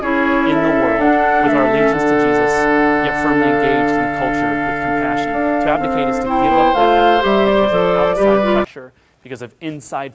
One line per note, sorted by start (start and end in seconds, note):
0.00 0.96 C#4
0.00 0.98 E4
0.00 0.49 G#4
0.00 0.50 C#5
0.49 6.24 A4
0.49 1.00 E5
0.98 1.45 D4
0.98 1.72 D4
0.98 1.47 F#5
1.45 1.90 A3
1.45 1.92 E5
1.72 1.95 C#4
1.90 5.26 D3
1.90 6.27 D4
1.90 3.36 F#5
3.38 6.26 F5
5.32 5.78 D4
5.78 6.48 C4
6.24 6.75 E4
6.24 8.16 C5
6.24 6.74 G5
6.48 6.71 B3
6.74 7.22 A3
6.74 7.20 F4
6.74 7.22 F5
7.20 7.71 G3
7.20 7.68 G4
7.20 7.45 E5
7.45 8.64 D5
7.70 8.19 F3
7.70 8.16 A4
8.16 8.64 G3
8.16 8.40 G4
8.16 8.64 B4
8.43 8.64 F4